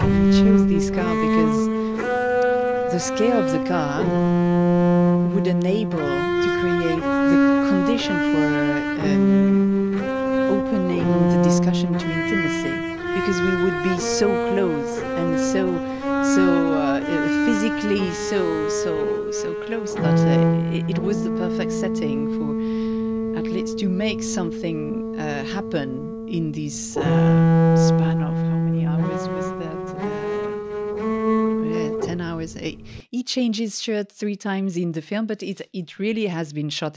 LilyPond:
\new Staff \with { instrumentName = "double bass" } { \time 4/4 \tempo 4 = 60 g4 a4 b4 c'4 | f2 f'4 cis'4 | d'4 g4 c'4 f4 | e'4 f'4 ais4 c'4 |
cis'4 d'4 gis2 | e4 a2.~ | a2. e4~ | e4 fis4 gis4 a4 | }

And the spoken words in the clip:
He chose this car because the scale of the car would enable to create the condition for um, opening the discussion to intimacy because we would be so close and so so uh, uh, physically so so so close that uh, it, it was the perfect setting for at least to make something uh, happen in this uh, span of how many hours was that uh, yeah, 10 hours. He changes shirt three times in the film, but it it really has been shot